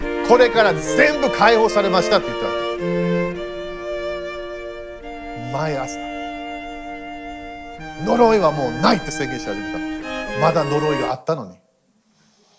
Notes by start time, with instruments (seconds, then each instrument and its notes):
0.00 cello A#3, viola D4, violin F4 A#4
0.53 cello D#3, viola D#4, violin G4
0.84 violin A4 C5
1.08 cello A#3, viola F4, violin A#4 D5
1.65 cello A3, violin C5 D#5
2.20 cello A#3, violin A#4 D5
2.78 cello F3, violin A4 C5
3.32 cello A#3, violin A#4 D5
5.01 viola D4, violin F5
7.78 cello D#3, viola D#4, violin G5
9.45 cello D#4
10.01 cello C4, violin D#5 G#5
10.26 cello G#3, viola G#4, violin C5
10.54 cello D#4, violin C#5 A#5
10.87 viola G4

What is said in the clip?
これから全部解放されましたって言ったわけ。毎朝。呪いはもうないって宣言し始めたの。まだ呪いがあったのに。